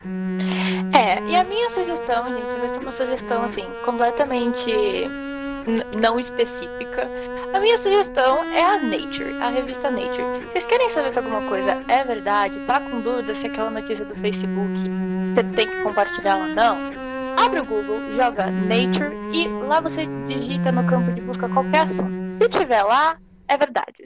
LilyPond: \new Staff \with { instrumentName = "cello" } { \time 4/4 \tempo 4 = 85 fis4. gis8 ais4 b4 | ais8 gis8 ais4 b4 cis'4 | b2.~ b8. e'16~ | e'16 dis'8 cis'4 b4 ais4 c'16~ |
c'8. cis'2.~ cis'16 | fis2 fis'8 f'8 dis'8 cis'8 | c'4 cis'4 fis4 gis4 | cis4 f4 fis2 | }